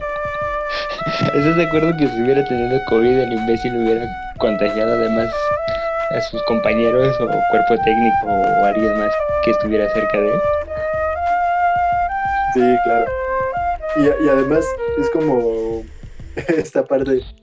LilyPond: \new Staff \with { instrumentName = "flute" } { \time 4/4 \tempo 4 = 124 d''2 e''2 | fis''1~ | fis''4 e''2 d''8 e''8~ | e''4 d''2 f''4 |
g''4 f''4 dis''4 d''4 | dis''4 d''4 dis''4 f''4~ | f''4 g''4 f''4 c''4 | f''8 dis''8 cis''4 c''8 ais'4. | }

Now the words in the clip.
¿Estás de acuerdo que si hubiera tenido COVID el imbécil hubiera contagiado además a sus compañeros o cuerpo técnico o alguien más que estuviera cerca de él? Sí, claro. Y, además es como esta parte